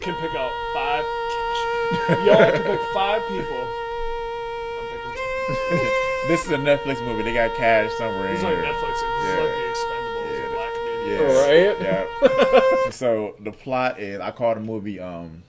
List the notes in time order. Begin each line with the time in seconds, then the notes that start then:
0.02 A#4
5.15 C5
6.45 A#4
12.26 C5